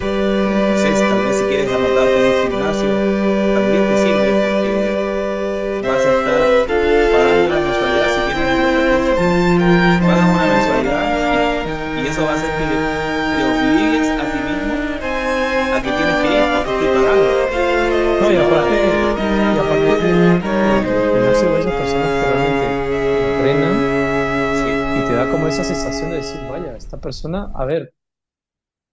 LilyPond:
<<
  \new Staff \with { instrumentName = "violin" } { \time 4/4 \tempo 4 = 72 d''2 dis''4 d''4~ | d''2. e''4 | f''4 g''2 a''8 g''8 | a''4 f''4 g''2~ |
g''2 gis''4 g''8 f''8 | dis''4 f''8 dis''8 d''4 dis''4~ | dis''8 cis''8 c''4 f''4. e''8~ | e''1 | }
  \new Staff \with { instrumentName = "violin" } { \time 4/4 b'2 c''4 b'4~ | b'2. c''8 b'8 | a'4 d''4 c''4. ais'8 | c''4 ais'2.~ |
ais'2 c''4 d''4 | c''2 ais'2 | gis'8 ais'8 gis'2.~ | gis'1 | }
  \new Staff \with { instrumentName = "viola" } { \time 4/4 g'1~ | g'1 | f'2 e'4 f'4 | dis'4 d'4 dis'2~ |
dis'2. d'4 | g'4 f'2 dis'8 g'8 | f'8 dis'4. cis'2~ | cis'1 | }
  \new Staff \with { instrumentName = "cello" } { \time 4/4 g2 c'4 g4~ | g2. c'4 | d'8 c'8 ais4 c'4 f4~ | f8 g16 a16 ais4 dis2 |
dis'4 d'4 c'4 b4 | c'8 ais8 a4 ais8 gis8 g8 dis8 | f8 g8 gis4 cis2~ | cis1 | }
>>